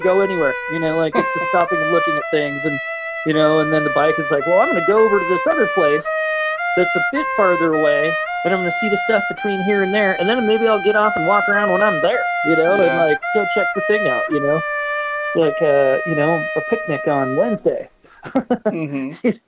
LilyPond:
\new Staff \with { instrumentName = "trumpet" } { \time 4/4 \tempo 4 = 109 b'2 c''4 d''4 | e''2 d''2 | e''4 c''4 d''4 dis''4 | f''4 c''4 dis''4 f''4~ |
f''4 g''2. | f''4 dis''4 f''4 g''4 | f''4 dis''4 d''2 | dis''1 | }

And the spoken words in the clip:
go anywhere. You know, like it's just stopping and looking at things, and you know, and then the bike is like, well, I'm going to go over to this other place that's a bit farther away, and I'm going to see the stuff between here and there, and then maybe I'll get off and walk around when I'm there. You know, Yeah. and like go check the thing out. You know, like uh, you know, a picnic on Wednesday. Mhm.